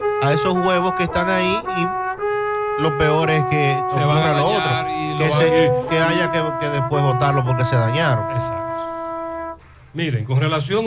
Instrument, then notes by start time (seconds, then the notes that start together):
trombone
0.00 G#4
0.54 F#4
1.10 E4
1.64 F#4
2.18 G#4
3.21 F#4
5.33 B3
5.88 E4
6.92 F#4
7.46 E4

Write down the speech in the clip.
a esos huevos que están ahí y lo peor es que Se ocurra lo otro, y lo que, van- se- y- que haya y- que, que después votarlo porque se dañaron. Exacto. Miren, con relación